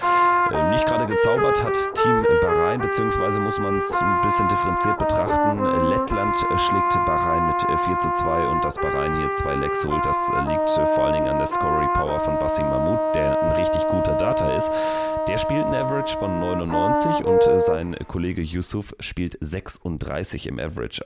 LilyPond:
\new Staff \with { instrumentName = "trombone" } { \time 4/4 \tempo 4 = 108 f'4 dis'4 ais'8 gis'8 g'8 a'8 | ais'8 gis'8 g'2 f'4~ | f'4 dis'8 d'8 c'4 f'4~ | f'2.~ f'8. g'16~ |
g'4.~ g'16 f'4 dis'4~ dis'16~ | dis'8. f'4 dis'2~ dis'16~ | dis'1~ | dis'2 d'4 ais4 | }